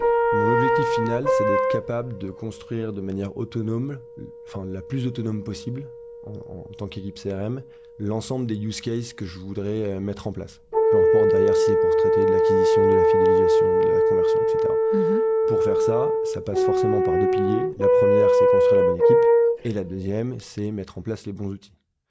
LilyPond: \new Staff \with { instrumentName = "horn" } { \time 4/4 \tempo 4 = 98 ais'2 c''4 ais'4~ | ais'1~ | ais'1~ | ais'1~ |
ais'4. a'2~ a'8~ | a'1~ | a'2. fis'4~ | fis'4 b'2 ais'4 | }